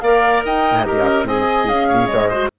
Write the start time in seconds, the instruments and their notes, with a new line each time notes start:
0.00 bassoon A#3, clarinet A#4, oboe D5, flute F5
0.44 bassoon D#4, oboe D#5, flute G5
0.83 clarinet G4, oboe A#4, flute D#5
0.96 bassoon C#4
1.25 bassoon C4, clarinet G#4, oboe D#5, flute G#5
1.68 bassoon C#4, flute F5
1.88 oboe C#5
2.07 bassoon G#3, flute D#5
2.29 clarinet F#4, oboe C5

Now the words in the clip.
I had the opportunity to speak. These are